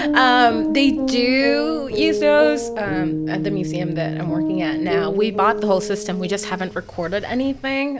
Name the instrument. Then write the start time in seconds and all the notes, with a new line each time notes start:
tuba
0.00 D4
0.49 D#4
0.96 C4
1.41 A#3
1.90 G#3
2.37 A#3
2.86 D#3
4.27 D#4
4.88 G3
5.33 G#3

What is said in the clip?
yeah. Um, they do use those um, at the museum that I'm working at now. We bought the whole system. We just haven't recorded anything.